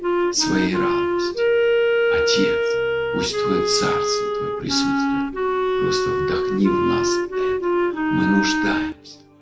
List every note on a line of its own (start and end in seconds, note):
0.00 0.33 F4
0.37 0.70 D#4
0.70 1.34 F4
1.34 3.30 A#4
3.30 4.62 G#4
4.66 5.32 C#4
5.32 6.61 F#4
6.61 7.27 F4
7.28 7.59 F#4
7.59 7.92 F4
7.92 8.91 D#4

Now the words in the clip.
своей радостью. Отец, пусть Твое царство, Твое присутствие просто вдохни в нас это. Мы нуждаемся.